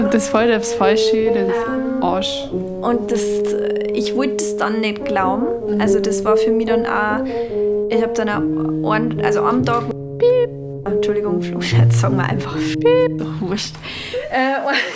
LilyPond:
\new Staff \with { instrumentName = "tuba" } { \time 4/4 \tempo 4 = 144 cis'4 ais4 a4 ais4 | c'4 cis'4 fis4 gis4~ | gis1 | cis'8 c'8 ais8 gis8 g4 a4 |
ais4 c'8 ais8 gis4 ais4 | dis2 gis4 cis4~ | cis2 gis4 f4 | ais,4 c8 cis8 dis2 | }